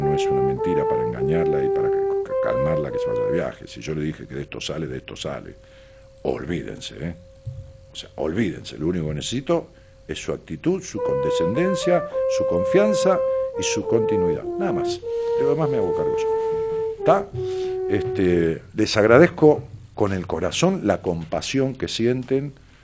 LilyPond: \new Staff \with { instrumentName = "horn" } { \time 4/4 \tempo 4 = 104 g'4 a'4 g'2 | c''4 b'4 c''2~ | c''1~ | c''1~ |
c''2. b'4 | c''8 d''8 c''2~ c''8 ais'8 | a'4 f'4 ais'4 a'4~ | a'4. g'8 fis'2 | }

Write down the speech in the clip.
no es una mentira para engañarla y para calmarla que se vaya de viaje. Si yo le dije que de esto sale, de esto sale, olvídense, ¿eh? O sea, olvídense, lo único que necesito es su actitud, su condescendencia, su confianza y su continuidad. Nada más. De lo demás me hago cargo yo. ¿Está? Este, les agradezco con el corazón la compasión que sienten